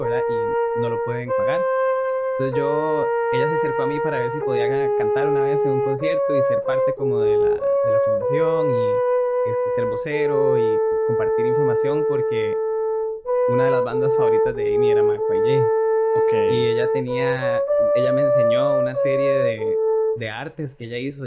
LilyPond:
\new Staff \with { instrumentName = "horn" } { \time 4/4 \tempo 4 = 95 ais'2 c''2 | ais'2. gis'4~ | gis'4. cis''4 c''8 gis'4 | cis''4 b'2. |
a'1~ | a'4 b'4 a'4 gis'4 | a'2. b'8 cis''8 | d''2 cis''4 a'4 | }